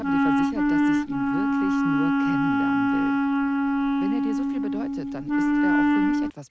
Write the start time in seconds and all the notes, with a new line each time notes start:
0.00 C#4
0.52 D4
1.07 C#4
5.26 D4